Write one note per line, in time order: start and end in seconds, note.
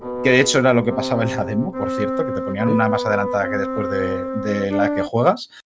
0.00 0.86 B2
0.86 1.71 C3
1.71 2.56 C4
2.56 3.39 B3
3.39 4.68 C4
4.68 5.08 D4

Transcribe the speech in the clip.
que de hecho era lo que pasaba en la demo, por cierto, que te ponían una más adelantada que después de, de la que juegas.